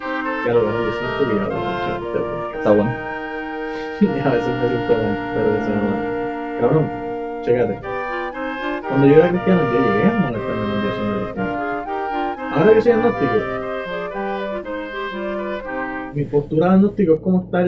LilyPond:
<<
  \new Staff \with { instrumentName = "flute" } { \time 4/4 \tempo 4 = 119 c''4 d''4 dis''4 f''4 | d''4 g''2. | f''1~ | f''2.~ f''8 g''8~ |
g''8 gis''4 g''4 f''4.~ | f''8 dis''2 f''4 g''8~ | g''8 gis''4 g''8 f''8 dis''4 d''8 | g''8 d''8 c''4 d''4 c''4 | }
  \new Staff \with { instrumentName = "oboe" } { \time 4/4 g'8 a'8 ais'2 c''4 | ais'1~ | ais'1~ | ais'2.~ ais'8 d''8~ |
d''8 c''4 ais'8 c''8 d''4.~ | d''8 c''2 f'4 ais'8~ | ais'8 c''4 d''4. c''4 | b'4 c''4. b'8 g'4 | }
  \new Staff \with { instrumentName = "clarinet" } { \time 4/4 dis'4 f'4 g'4 f'4~ | f'4 dis'2. | d'1~ | d'2.~ d'8 g'8 |
f'8 dis'8 f'8 g'8 gis'8 ais'4.~ | ais'8 g'4 gis'4 ais'8 gis'8 g'8 | f'8 dis'4 d'8 g'4. gis'8 | g'8. f'16 dis'8 g'8 f'4 dis'4 | }
  \new Staff \with { instrumentName = "bassoon" } { \time 4/4 c'4 ais4 a8 g8 a4 | ais4 dis2. | ais1~ | ais2.~ ais8 b8~ |
b8 c'8 d'8 dis'4 ais4.~ | ais8 c'2 d'4 dis'8 | d'8 c'4 b4 c'4 f8 | g4 gis4 g4 c4 | }
>>